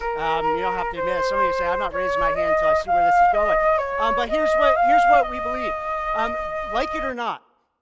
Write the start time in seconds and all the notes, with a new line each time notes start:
0.00 A#4
0.95 C5
1.92 C#5
2.35 D#5
2.86 F5
3.33 D#5
3.78 C#5
4.28 D#5
4.76 F5
5.22 D#5